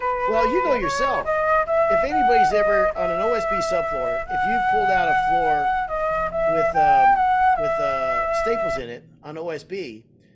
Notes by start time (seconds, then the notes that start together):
0.00 B4
0.81 C#5
1.24 D#5
1.66 E5
2.09 F#5
2.50 D#5
2.94 E5
4.25 F#5
5.88 D#5
6.31 E5
6.74 G5
7.15 F#5
7.55 E5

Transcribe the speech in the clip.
Well, you know yourself. If anybody's ever on an OSB subfloor, if you pulled out a floor with um, with uh, staples in it on OSB,